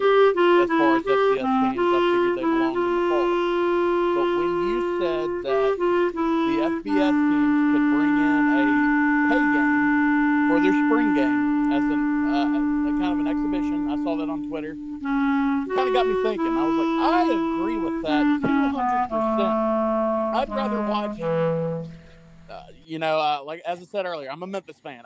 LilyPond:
\new Staff \with { instrumentName = "clarinet" } { \time 4/4 \tempo 4 = 88 g'8 f'8 e'8 g'8 c'8 f'4 e'8 | f'1 | g'8 f'8 e'4 d'2~ | d'1~ |
d'1~ | d'2 cis'4 fis'4 | e'2~ e'8 d'8 cis'8 b8 | a2 gis4 e4 | }